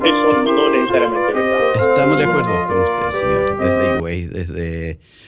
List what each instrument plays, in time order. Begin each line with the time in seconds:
0.00 tuba D4, trombone F4, horn A#4, trumpet D5
0.44 tuba E4, trombone G4, trumpet C5
0.89 tuba F4, trombone F4, horn A4
1.13 horn B4, trumpet D5
1.32 tuba C4, trombone G4, horn C5, trumpet D#5
1.58 tuba A#3
1.78 tuba A3, trombone C4, trumpet F5
2.01 tuba G3
2.21 tuba F3, trombone F4, horn A#4
2.45 horn A4, trumpet D#5
2.67 tuba A#3, horn A#4, trumpet D5
3.12 tuba G3, trombone G4, horn B4
3.58 tuba C4, horn C5, trumpet D#5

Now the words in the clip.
Eso no necesariamente es verdad. Estamos Muy de acuerdo con usted, señor, desde Higüey, desde